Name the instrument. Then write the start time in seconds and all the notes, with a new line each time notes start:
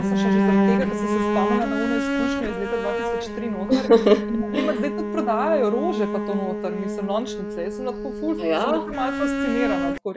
cello
0.00 G3
0.84 G#3
1.61 C#4
2.45 A#3
3.26 G#3
8.94 C#4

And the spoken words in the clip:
in sem šla že zaradi tega, ker sem se spomnila na uno izkušnjo iz leta 2003 noter. In zdaj tudi prodajajo rože, pa to noter, mislim, lončnice. Jaz sem lahko full, ja. sem malo fascinirana, tako